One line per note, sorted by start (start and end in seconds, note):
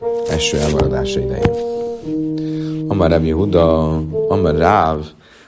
0.01 0.69 A#3
0.73 1.36 G3
1.36 2.03 A#3
2.03 4.07 D#3
4.11 4.77 A3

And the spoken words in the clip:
eső elmaradása idején. Amar Rabbi Huda, Amar Ráv,